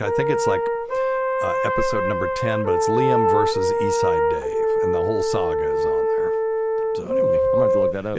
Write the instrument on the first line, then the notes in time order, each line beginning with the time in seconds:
horn
0.02 A#4
0.89 C5
2.65 A4
3.53 A#4
4.42 A4
7.07 C5